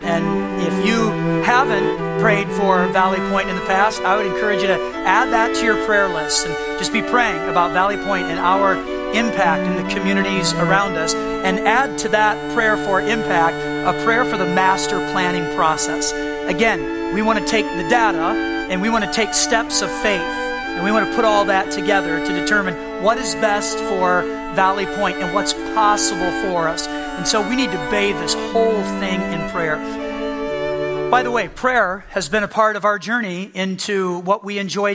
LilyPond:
<<
  \new Staff \with { instrumentName = "violin" } { \time 4/4 \tempo 4 = 61 b'2. e''4 | d''4 e''4 fis''4 e''4 | fis''8 e''8 d''4 e''2 | fis''1~ |
fis''4 a''4. g''8 fis''4 | g''2 fis''4 e''4~ | e''4 fis''4 g''4 fis''4~ | fis''4 e''4. d''4. | }
  \new Staff \with { instrumentName = "violin" } { \time 4/4 g'4. a'8 g'8 a'8 b'4~ | b'4 a'2 g'4 | fis'2 b'4 a'4~ | a'1~ |
a'1 | b'4 a'2.~ | a'1 | b'2 a'2 | }
  \new Staff \with { instrumentName = "viola" } { \time 4/4 d'4 e'8 fis'8 g'2 | fis'4 e'4 d'2 | cis'4 d'2 cis'4 | d'1~ |
d'4 e'8 d'8 e'4 d'4~ | d'4 e'4 d'4 cis'4~ | cis'4 d'4 e'4 d'4~ | d'2 cis'4 fis'4 | }
  \new Staff \with { instrumentName = "cello" } { \time 4/4 g8 fis8 e8 dis8 e8 fis8 g8 a8 | b4 cis'4 d'2 | ais4 b8 fis8 g8 e8 a4 | d1 |
d'4 cis'2 d'4 | b4 cis'4 d'4 a4~ | a4 d'4 cis'4 d'8 cis'8 | b8 a8 g4 a4 d4 | }
>>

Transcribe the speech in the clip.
And if you haven't prayed for Valley Point in the past, I would encourage you to add that to your prayer list and just be praying about Valley Point and our impact in the communities around us. And add to that prayer for impact a prayer for the master planning process. Again, we want to take the data and we want to take steps of faith. And we want to put all that together to determine what is best for Valley Point and what's possible for us. And so we need to bathe this whole thing in prayer. By the way, prayer has been a part of our journey into what we enjoy